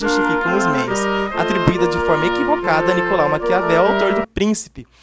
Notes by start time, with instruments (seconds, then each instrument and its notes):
0.00 bassoon A#3, clarinet D4, oboe F4, flute A#4
0.43 bassoon A3, clarinet C4, flute C5
0.85 bassoon G3, clarinet G4, oboe A#4, flute D#5
1.30 bassoon A3, clarinet F4, oboe C5
1.73 bassoon A#3, oboe A#4, flute D5
2.17 bassoon A#2
2.62 bassoon F3, oboe A4, flute C5
3.39 bassoon A#3, oboe A#4, flute D5
3.60 bassoon A3
3.81 bassoon G3, clarinet G4, flute E5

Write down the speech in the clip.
justificam os meios, atribuída de forma equivocada a Nicolau Maquiavel, autor do Príncipe,